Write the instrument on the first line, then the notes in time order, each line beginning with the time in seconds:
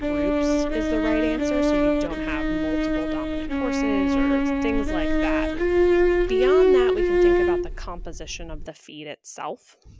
viola
0.00 D4
0.70 D#4
1.38 D4
2.11 D#4
3.48 C#4
4.86 D#4
5.58 F4
6.28 F#4
6.96 F4